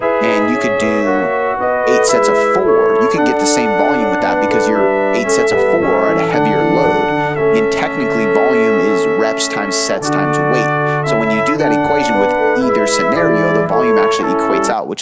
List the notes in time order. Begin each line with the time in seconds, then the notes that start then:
0.00 E4 G#4 B4 E5
0.27 D#4
0.53 C#4 C#5
0.79 B3
1.04 A#3 F#4
1.57 B3 B4 D#5
1.84 A3
2.07 G#3 E4 E5
2.61 A3 A4 C#5
3.13 D4 F#5
3.98 C#4
4.20 B3 B4
4.48 A3
4.74 G3 E5
5.23 A3 C#4 A4
5.52 G3 B3
5.79 F#3 C#4
6.05 E3
6.30 D3 D4 F#5
6.57 E3
6.84 F#3
7.08 D3
7.35 A3 C#4 E5
10.01 D3 F#4 D5
11.03 C#4 E4 E5
11.57 D4 F#5
11.84 C#4
12.11 B3 B4
12.38 A3
12.59 G#3 E4
12.67 E5
13.15 E3 G#4 D5
13.70 A3 A4 C#5
14.21 C#4 E4 A4
14.48 G3